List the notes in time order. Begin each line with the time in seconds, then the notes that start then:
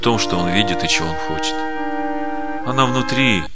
0.00 D4 F4 A#4 F5
0.88 D#4 G5
1.74 D4
2.61 C4 C5 G#5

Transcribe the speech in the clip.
том, что он видит и чего он хочет– она внутри